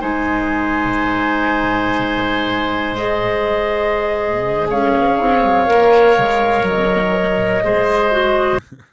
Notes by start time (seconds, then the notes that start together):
0.00 G#3 D#4 C5 G#5
2.96 G#4 D#5
4.69 C#4 C#5 F5
5.19 C4
5.66 A#3 A#4
6.17 G#3
6.62 F#3 D#5
7.63 G#3 G#4 C5
8.11 F#4